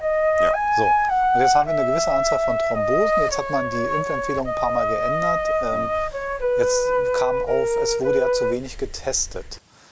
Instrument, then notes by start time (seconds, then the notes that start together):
flute
0.00 D#5
0.53 G#5
1.09 F#5
1.65 E5
2.74 D#5
3.30 C#5
4.44 D#5
6.11 C#5
6.40 B4
7.46 A#4
8.03 B4